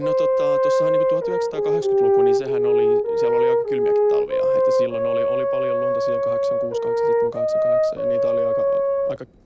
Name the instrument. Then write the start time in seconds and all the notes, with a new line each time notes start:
horn
0.00 C5
1.22 A#4
1.53 G#4
1.81 G4
2.44 G#4
3.04 A#4
3.64 G#4
4.28 C5
4.90 C#5
6.71 A#4
7.33 D#5
7.95 C#5